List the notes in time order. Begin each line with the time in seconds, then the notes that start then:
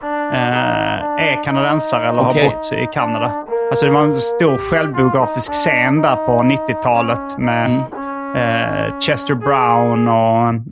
0.01 D4
0.53 D#4
0.99 D4
1.48 D#4
2.96 D4
3.48 A#3
4.45 G4
4.93 F4
5.20 D#4
5.46 D4
5.96 D#4
6.92 C#4
7.40 D#4
7.95 C#4
9.40 G#4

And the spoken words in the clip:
eh, är kanadensare eller Okej. har bott i Kanada. Alltså det var en stor självbiografisk scen där på 90-talet med Mm. eh, Chester Brown och